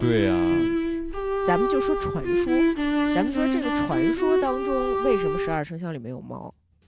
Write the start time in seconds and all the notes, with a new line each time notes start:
0.01 E4
1.13 G4
2.24 F4
2.47 E4
2.76 D4
3.33 C4
3.62 D4
3.91 E4
4.17 F#4
4.46 G4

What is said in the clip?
对呀、嗯，咱们就说传说，咱们就说这个传说当中为什么十二生肖里面有猫？